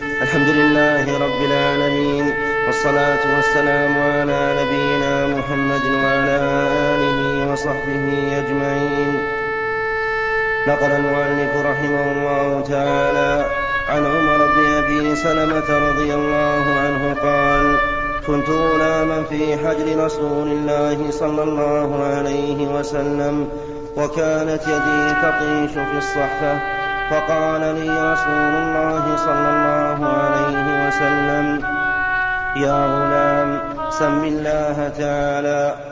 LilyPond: \new Staff \with { instrumentName = "oboe" } { \time 4/4 \tempo 4 = 56 a'4 b'4 a'2 | b'4 cis''4 b'4 a'4~ | a'1 | b'8 cis''8 d''4 e''8 d''8 cis''4 |
d''4 cis''4 a'2~ | a'2. fis'4 | g'2 fis'4 e'4 | d'8 g'4 fis'4 e'4 dis'8 | }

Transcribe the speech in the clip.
الحمد لله رب العالمين والصلاة والسلام على نبينا محمد وعلى آله وصحبه أجمعين. نقل المؤلف رحمه الله تعالى عن عمر بن أبي سلمة رضي الله عنه قال كنت غلاما في حجر رسول الله صلى الله عليه وسلم وكانت يدي تطيش في الصحفة فقال لي رسول الله صلى الله عليه وسلم يا غلام سم الله تعالى